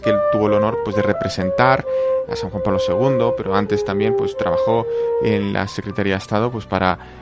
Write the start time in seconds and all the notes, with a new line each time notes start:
0.02 D5
0.45 C5
0.69 A#4
0.90 C5
1.12 E5
1.37 C#5
1.83 C5
2.27 A#4
2.51 C5
3.43 A#4
3.65 G#4
3.88 G4
4.33 C5
4.78 A#4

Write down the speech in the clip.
que él tuvo el honor, pues, de representar a San Juan Pablo II, pero antes también pues trabajó en la Secretaría de Estado pues para